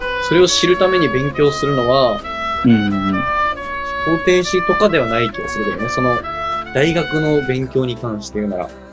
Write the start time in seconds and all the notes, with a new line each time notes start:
0.00 B4
0.48 C#5
1.34 D#5
2.23 E5
2.68 F#5
2.91 E5
3.12 D5
3.55 C#5
4.44 D5
4.88 E5
5.33 C#5
5.78 D5
6.22 E5
6.65 F#5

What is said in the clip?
それを知るために勉強するのは、うん。思考停止とかではない気がするけどね。その、大学の勉強に関して言うなら。